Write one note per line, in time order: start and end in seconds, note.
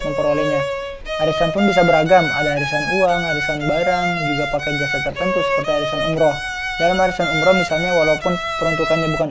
0.00 1.01 C#5
1.05 1.56 D#5
1.57 2.05 F5
2.05 2.56 F#5
2.56 3.07 G#5
3.08 3.59 F#5
3.60 4.58 F5
4.58 5.09 F#5
5.15 5.64 C#5
5.64 6.15 D#5
6.17 7.19 F#5
7.19 7.69 F5
7.69 8.20 F#5
8.21 9.23 E5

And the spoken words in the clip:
memperolehnya. Arisan pun bisa beragam, ada arisan uang, arisan barang, juga pakai jasa tertentu seperti arisan umroh. Dalam arisan umroh misalnya walaupun peruntukannya bukan